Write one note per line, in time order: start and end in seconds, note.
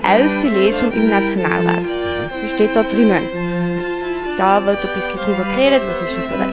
0.00 0.46 G3
0.00 0.49 D4
0.00 0.46 B4
0.00 0.44 G5
0.44 0.92 A3
0.44 0.69 C4
0.44 0.90 C5
0.44 0.67 E5
0.69 0.92 D4
0.69 0.89 F5
0.89 1.38 G3
0.89 1.38 E4
0.89 1.36 A#4
0.89 1.35 G5
1.36 1.84 F3
1.36 2.30 F4
1.36 1.81 A4
1.36 1.83 A5
1.83 2.29 A#3
1.83 2.28 D5
1.83 3.32 G5
2.28 3.32 C4
2.28 3.32 E4
2.28 4.23 C5
3.32 3.78 F3
3.32 4.69 F4
3.32 4.71 A5
3.79 4.01 F4
4.01 4.24 E4
4.24 4.45 D4
4.24 5.15 D5
4.45 4.68 C4
4.71 5.19 B3
4.71 6.06 G4
4.71 5.16 G5
5.15 5.62 G3
5.15 5.38 C5
5.15 5.62 F5
5.41 5.59 B4
5.59 5.85 C4
5.59 6.28 C5
5.59 6.52 E5
5.85 6.06 B3
6.06 6.29 A3
6.06 6.52 C4
6.29 6.52 G3
6.29 6.52 B4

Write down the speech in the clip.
erste Lesung im Nationalrat. Das steht da drinnen. Da wird ein bisschen drüber geredet, was ist denn so der